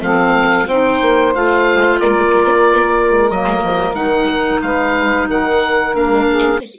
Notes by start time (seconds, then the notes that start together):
0.00 F3 C4 A4 F5
0.66 C4 D#4 C5 G5
1.01 A#3
1.34 A3 F4 F5
1.99 A#3 A#4 D5
3.30 F#3 A#3 D#5
3.63 F3
3.93 D#3 D#4 F#5
4.62 G#3 B4 F5
5.28 D#3 A#4 F#5
5.93 A#3 D4 F5
6.29 G#4